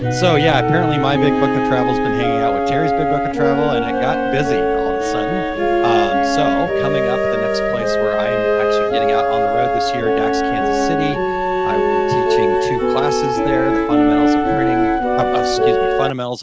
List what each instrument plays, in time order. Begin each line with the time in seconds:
0.00 tuba B2, viola D#4, clarinet B4, flute F#5
0.57 clarinet A4
1.12 tuba C4, clarinet G#4, flute G#5
2.22 tuba C#4, viola C#4, flute F5
3.33 tuba A#3, clarinet A#4, flute F#5
3.91 clarinet C5
4.43 tuba A3, clarinet C#5
5.00 viola D#4
5.55 tuba G#3, viola F4, flute F5
6.10 viola C#4
6.66 tuba G3, viola A#4, flute D#5
7.78 tuba G#3, viola G#4, clarinet C5
8.89 tuba C#4, clarinet C#5, flute F5
10.00 tuba A3, viola C#4, flute F#5
10.58 tuba G#3
11.12 tuba F#3, viola F#4, flute A5
11.69 tuba G#3
12.24 tuba A3
12.76 tuba B3, clarinet A4, flute G#5
13.35 tuba C#4, viola E4
13.87 tuba D4, viola D4, flute F#5
14.44 tuba C#4, viola E4
14.99 tuba B3, viola F#4, clarinet D5
15.57 tuba A3, clarinet C#5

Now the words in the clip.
so yeah, apparently my big book of travel has been hanging out with Terry's big book of travel, and it got busy all of a sudden. Um, so coming up, the next place where I am actually getting out on the road this year, Dax, Kansas City. I will be teaching two classes there: the fundamentals of printing, of, of- excuse me, fundamentals